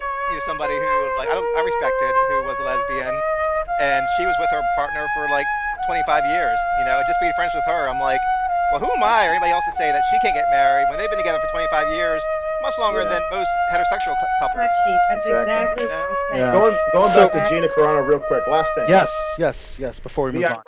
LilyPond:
\new Staff \with { instrumentName = "flute" } { \time 4/4 \tempo 4 = 99 cis''4 c''4 ais'4 c''4 | cis''4 dis''4 f''2 | gis''4. fis''8 f''2~ | f''4 fis''4 f''8 fis''8 gis''4 |
fis''4 f''4 dis''2~ | dis''2 f''4 fis''4 | f''4 dis''4 cis''4 dis''4 | f''8 dis''8 cis''4 dis''2 | }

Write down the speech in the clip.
you know, somebody who like I I respected who was a lesbian, and she was with her partner for like 25 years. You know, and just being friends with her, I'm like, well, who am I or anybody else to say that she can't get married when they've been together for 25 years, much longer Yeah. than most heterosexual cou- couples. Actually, that's Exactly. exactly You what know? I said. Yeah. Going going So- back to Gina Carano real quick. Last thing. Yes, yes, yes. Before we The move on.